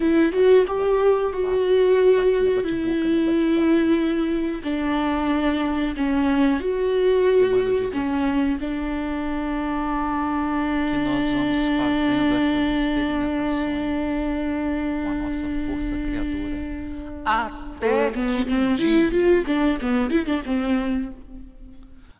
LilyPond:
\new Staff \with { instrumentName = "viola" } { \time 4/4 \tempo 4 = 91 e'8 fis'8 g'4 fis'2 | e'2. d'4~ | d'4 cis'4 fis'2 | cis'4 d'2.~ |
d'1~ | d'1~ | d'2. a8 b8 | c'8 e'8 f'8 d'8 b8 e'16 d'16 c'4 | }